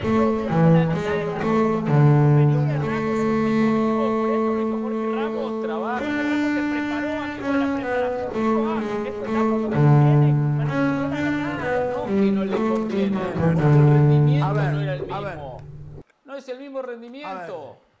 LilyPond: \new Staff \with { instrumentName = "double bass" } { \time 4/4 \tempo 4 = 128 a4 e4 gis4 a4 | d2 a2~ | a1~ | a8. d'2. cis'16~ |
cis'8. b4 a4 gis4 a16~ | a8. d2 cis'4 d'16~ | d'8. b4 g4 a8. g8 | fis8 e8 d2. | }